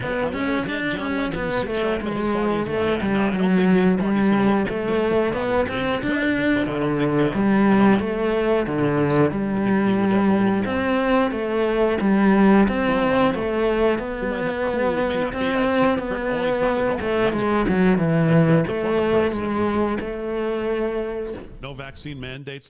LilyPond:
\new Staff \with { instrumentName = "cello" } { \time 4/4 \tempo 4 = 90 b8 cis'8 d'8 cis'8 b8 a8 gis4 | a8 g8 fis4 g4 a4 | b8 c'8 d'4 d4 g4 | a4 d4 g2 |
c'4 a4 g4 c'4 | a4 b2 c'4 | b4. a8 gis8 fis8 e4 | a4 gis4 a2 | }